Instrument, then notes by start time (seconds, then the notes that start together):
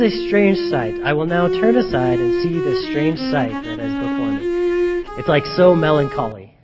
viola
0.00 F4
1.28 F#4
1.89 F4
2.53 F#4
2.82 D#4
3.17 C4
3.49 C#4
3.62 D#4
3.78 C#4
4.40 F4
5.07 G#4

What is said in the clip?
a strange sight. I will now turn aside and see this strange sight that is before me. It's like so melancholy.